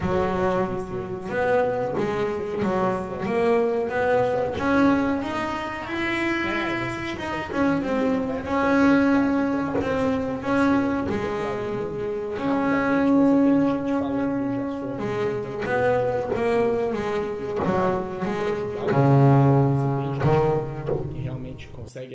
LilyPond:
\new Staff \with { instrumentName = "double bass" } { \time 4/4 \tempo 4 = 92 fis2 b4 gis4 | fis4 ais4 b4 cis'4 | dis'4 e'2 dis'8 cis'8 | c'4 cis'2 c'4 |
cis'4 gis2 cis'4~ | cis'2. gis4 | b4 ais4 gis4 fis4 | gis4 cis2 dis4 | }